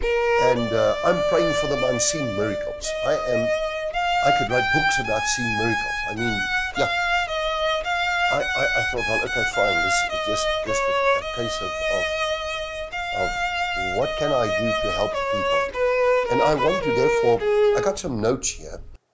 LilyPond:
\new Staff \with { instrumentName = "violin" } { \time 4/4 \tempo 4 = 107 ais'4 d''2.~ | d''4 dis''2 f''4 | g''4 gis''2 fis''4 | f''4 dis''4 f''4 fis''4 |
gis''8 fis''8 f''4 dis''4 cis''4 | dis''2. f''4~ | f''4 dis''2 cis''4 | b'4 ais'8 b'16 cis''16 ais'4 gis'4 | }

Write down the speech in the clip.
and uh, I'm praying for them. I'm seeing miracles. I am. I could write books about seeing miracles. I mean, yeah. I, I, thought, well, okay, fine. This is just just a, a case of of of what can I do to help the people, and I want to therefore. I got some notes here,